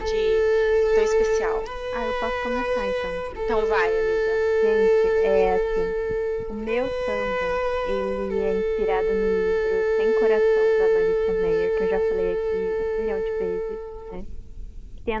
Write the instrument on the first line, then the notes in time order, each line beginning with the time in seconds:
viola
0.00 A4
1.66 B4
3.35 A4
6.66 B4
8.30 A4